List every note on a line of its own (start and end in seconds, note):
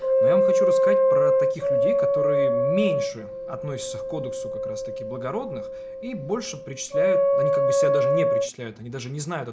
0.00 1.58 C5
1.59 3.17 C#5
3.17 6.90 C5
6.90 8.48 C#5